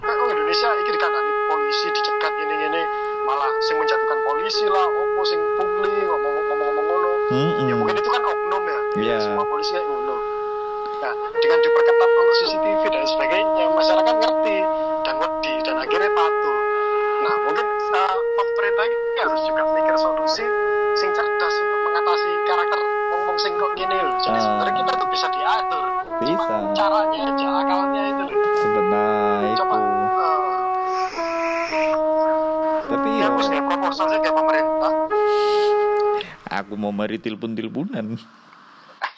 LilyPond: \new Staff \with { instrumentName = "trombone" } { \time 4/4 \tempo 4 = 53 gis'2. a'4 | gis'1~ | gis'2 ais'4 dis'4~ | dis'2 gis'2 |
ais'4 dis'4 gis'2~ | gis'4 fis'2 e'8 dis'8 | cis'4 gis'4 fis'4. e'8 | dis'4 cis'4 dis'4 gis'4 | }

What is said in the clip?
kayak orang Indonesia iki dikandani polisi dicegat gini-gini malah sing menjatuhkan polisi lah, opo sing pungli ngomong-ngomong ngono. Hmm. Ya mungkin itu kan oknum ya, Iya. semua polisi kayak ngono. Nah, dengan diperketat ono CCTV dan sebagainya, masyarakat ngerti dan wedi dan akhirnya patuh. Nah, mungkin eh, pemerintah ini harus juga mikir solusi sing cerdas untuk mengatasi karakter wong-wong sing kok ngene loh. Jadi Ah. sebenarnya kita tuh bisa diatur. Cuma Bisa. caranya aja, akalnya itu loh. Sebenarnya Coba iku. eh, Tapi ya yo aku kayak proposal sih kayak pemerintah. aku mau mari tilpun-tilpunan